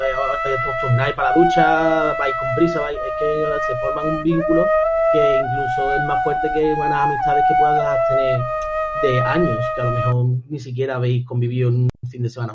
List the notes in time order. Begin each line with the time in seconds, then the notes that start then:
0.00 E5
1.17 F#5
1.75 E5
2.93 D#5
4.29 C#5
4.40 D#5
4.84 E5
5.42 F#5
6.62 G#5
7.20 F#5
7.78 E5
8.37 D#5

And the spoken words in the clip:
eh, turnáis para la ducha, vais con prisa, vais, es que se forman un vínculo que incluso es más fuerte que unas amistades que puedas tener de años, que a lo mejor ni siquiera habéis convivido en un fin de semana